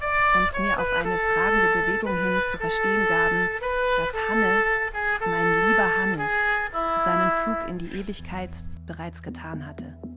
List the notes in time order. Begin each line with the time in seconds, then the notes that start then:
0.00 D5
0.53 C#5
0.77 B4
1.03 A4
2.04 B4
2.60 A4
3.61 B4
4.13 A4
4.93 G#4
5.20 A4
6.17 G#4
6.72 E4